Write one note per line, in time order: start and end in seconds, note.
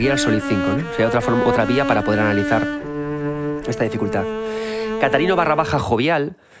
0.02 0.39 D4
0.39 0.79 C#4
0.80 1.20 A#3
1.20 1.60 B3
1.60 1.99 C#4
1.99 2.80 D4
2.82 3.62 D3
3.62 5.83 A3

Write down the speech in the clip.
Gear Solid 5, ¿no? Sería otra, forma, otra vía para poder analizar esta dificultad. Catarino barra baja jovial